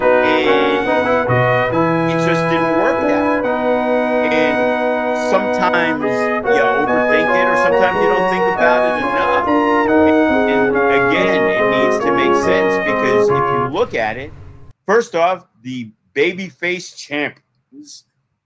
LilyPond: <<
  \new Staff \with { instrumentName = "trumpet" } { \time 4/4 \tempo 4 = 140 b'4 fis''2 dis''4 | gis''1 | fis''1~ | fis''2 dis''4 fis''4 |
gis''2 ais''2 | gis''2 ais''4 fis''4~ | fis''4 f''4 dis''2 | cis''4 dis''2 cis''4 | }
  \new Staff \with { instrumentName = "horn" } { \time 4/4 fis'2 b'2~ | b'1~ | b'1~ | b'2. cis''4 |
dis''4 cis''4. b'8 cis''8 ais'8 | dis''4 cis''8 b'8 ais'2 | gis'2 ais'4 gis'8 fis'8 | f'4 ais'4 gis'2 | }
  \new Staff \with { instrumentName = "trombone" } { \time 4/4 dis'4 cis'4 dis'8 e'8 fis'4 | e'1 | dis'1~ | dis'2 gis'4 fis'4~ |
fis'8 gis'8 f'4 fis'2~ | fis'4 f'2 dis'4~ | dis'4 cis'2 c'4 | cis'2 c'4 f'4 | }
  \new Staff \with { instrumentName = "tuba" } { \time 4/4 b4 ais4 b4 b,4 | e2 e'4 d'4 | b1~ | b2. ais4 |
b2 ais8 gis8 fis4 | b4 cis'4 d'4 dis'4 | c'4 cis'4 fis4 gis4 | ais8 gis8 fis4 gis4 cis4 | }
>>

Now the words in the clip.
and it just didn't work that way. And sometimes you overthink it, or sometimes you don't think about it enough. Right. And, and again, it needs to make sense because if you look at it, first off, the babyface champions